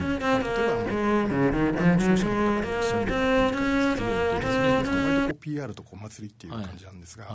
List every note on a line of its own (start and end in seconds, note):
0.00 0.21 C#4
0.21 0.41 C4
0.41 0.85 A#3
0.90 1.30 G#3
1.30 1.52 C#3
1.52 1.74 D#3
1.79 1.98 F3
1.98 2.20 F#3
2.22 2.63 G#3
2.63 3.07 A#3
3.09 3.53 C4
3.53 3.97 C#4
3.97 4.41 A#3
4.42 4.84 C4
4.84 5.29 C#4